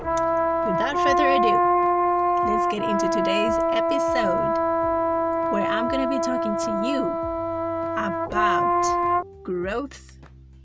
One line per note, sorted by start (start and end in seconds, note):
0.00 0.92 E4
0.92 2.76 F4
2.76 8.30 E4
8.30 9.23 F4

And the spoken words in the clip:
without further ado, let's get into today's episode where I'm going to be talking to you about growth